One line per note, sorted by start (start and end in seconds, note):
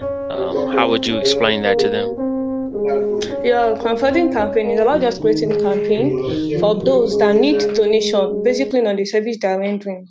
0.00 0.53 C#4
0.53 1.08 C4
1.09 1.63 C#4
1.63 2.16 A#3
2.16 2.71 C4
2.73 3.27 G#3
3.29 3.81 C#4
3.81 4.08 A#3
4.09 4.36 C4
4.38 4.64 C#4
4.64 4.91 A#3
4.92 5.19 F#3
5.19 5.44 D#3
5.44 5.97 G#3
5.97 6.25 C#3
6.27 6.54 D#3
6.54 6.81 F3
6.82 7.09 F#3
7.12 8.71 G#3